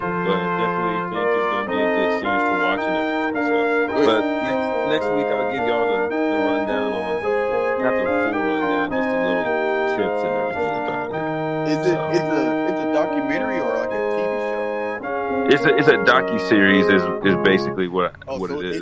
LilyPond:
<<
  \new Staff \with { instrumentName = "trumpet" } { \time 4/4 \tempo 4 = 108 c''2 d''4 dis''4 | f''4 g''4 f''4 g''4~ | g''4 f''2 g''4 | gis''2 dis''8 f''8 g''4 |
gis''4 g''4 f''2 | g''1~ | g''4 gis''2 f''4~ | f''4 dis''2 cis''4 | }
  \new Staff \with { instrumentName = "horn" } { \time 4/4 a'2 ais'4 a'4 | ais'1 | c''2 ais'2 | gis'8 ais'8 c''2 ais'4 |
c''4 g'4 c''4 ais'4~ | ais'1 | c''2. gis'4 | ais'2 gis'8 fis'8 f'4 | }
  \new Staff \with { instrumentName = "trombone" } { \time 4/4 f'2. dis'4 | f'4 dis'4 ais4 dis'4~ | dis'2 d'4 dis'4~ | dis'4 gis'2 g'8 f'8 |
dis'2. d'4 | dis'1~ | dis'2. cis'4~ | cis'2 c'4 gis4 | }
  \new Staff \with { instrumentName = "tuba" } { \time 4/4 f2 ais4 c'4 | d'4 dis'4 d'4 dis'8 d'8 | c'8 ais8 gis4 ais4 dis'8 d'8 | c'8 ais8 gis8 ais8 c'8 d'8 dis'8 d'8 |
c'4 ais4 gis4 ais4 | dis2 dis'4. d'8 | c'8 ais8 gis2 cis'8 c'8 | ais8 gis8 fis4 gis4 cis4 | }
>>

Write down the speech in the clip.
But I definitely think it's going to be a good series to watch and everything. So, Wait, but next next week I'll give y'all the the rundown on, not the full rundown, just a little tips and everything about it. is it? so- It's a it's a documentary or like a TV show. It's a it's a docu series is is basically what Oh, what so it is.